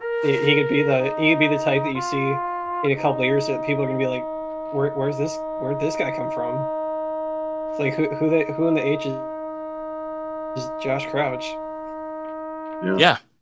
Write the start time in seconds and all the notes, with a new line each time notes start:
0.00 A#4
0.98 D#4
1.94 F4
2.92 D#4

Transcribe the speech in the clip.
he could be the he could be the type that you see in a couple years that people are gonna be like, where where's this where'd this guy come from? It's like who who the who in the H is, is Josh Crouch? Yeah. Yeah.